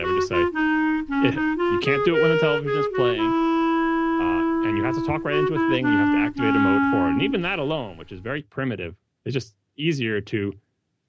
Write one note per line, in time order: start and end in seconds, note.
0.00 0.26 F#4
0.30 0.51 F4
0.51 1.04 D#4
1.08 1.33 C#4
1.33 1.56 D#4
1.56 1.82 F4
1.82 2.08 G#4
2.11 2.63 A#4
2.64 2.90 G#4
2.90 3.15 F#4
3.15 5.25 E4
5.28 5.51 F#4
5.51 5.78 E4
5.79 6.32 D4
6.35 7.40 C#4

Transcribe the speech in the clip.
I would just say, it, you can't do it when the television is playing. Uh, and you have to talk right into a thing and you have to activate a mode for it. And even that alone, which is very primitive, is just easier to,